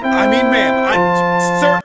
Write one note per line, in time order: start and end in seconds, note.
0.00 0.92 C4
0.00 0.90 E4
0.00 1.81 C5
0.00 0.91 G5
0.91 1.81 F3
0.91 1.81 F4
0.91 1.81 A5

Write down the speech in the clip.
I mean, ma'am. I, sir,